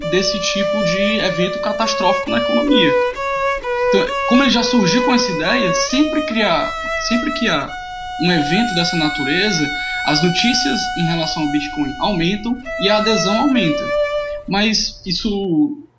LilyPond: \new Staff \with { instrumentName = "violin" } { \time 4/4 \tempo 4 = 133 d''1 | cis''4 d''4 b'4 cis''4 | b'4 cis''4 b'2 | cis''4 dis''4 e''2~ |
e''4 fis''2.~ | fis''1~ | fis''1 | e''2 d''2 | }